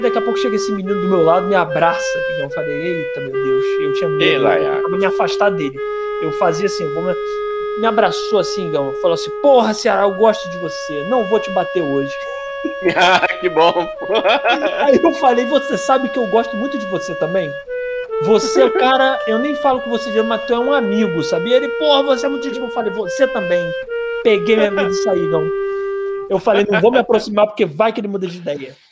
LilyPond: \new Staff \with { instrumentName = "clarinet" } { \time 4/4 \tempo 4 = 73 g'4 gis'4 c''4 b'4 | g'2. gis'4~ | gis'1 | cis''1 |
dis''4 cis''2.~ | cis''4. b'8 a'4 d''4 | cis''4 ais'2. | c''4 ais'8 gis'8 g'2 | }